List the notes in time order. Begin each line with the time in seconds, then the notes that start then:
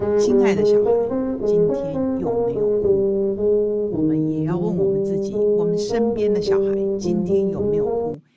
0.00 G#3
0.28 G3
0.56 G#3
0.84 A#3
1.09 C4
1.41 G#3
1.68 C#4
1.93 C4
2.25 A#3
2.54 G#3
2.82 G3
3.36 G#3
3.93 D#3
4.48 F3
4.76 G3
5.32 G#3
5.89 A#3
6.15 G#3
6.45 G3
7.03 F3
7.28 G3
7.58 G#3
7.85 A#3